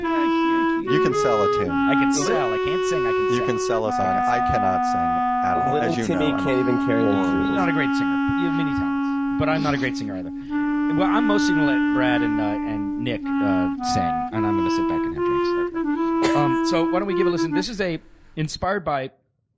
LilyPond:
\new Staff \with { instrumentName = "clarinet" } { \time 4/4 \tempo 4 = 109 e'4. fis'8 gis'4 cis'4 | fis'2. b4~ | b2. cis'4~ | cis'1~ |
cis'2. d'4~ | d'1 | cis'4 b4 e'4. f'8~ | f'8 e'16 d'16 e'2 f'8 e'16 d'16 | }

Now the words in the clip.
I can't, I can't. You can sell a tune. I can sell. I can't sing. I can. You sell. can sell a song. can I, sell. cannot sing at all. Little As you Timmy know, I'm can't even carry a tune. You're not a great singer. but You have many talents, but I'm not a great singer either. Well, I'm mostly going to let Brad and uh, and Nick uh, sing, and I'm going to sit back and have drinks. Okay. Um, so why don't we give a listen? This is a inspired by,